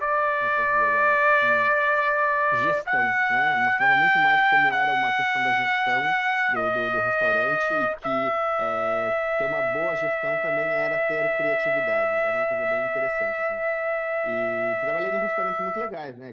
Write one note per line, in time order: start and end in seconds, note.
0.00 2.81 D5
2.86 3.79 F#5
3.79 4.71 G5
4.71 6.55 F#5
6.55 7.96 D#5
8.03 15.93 E5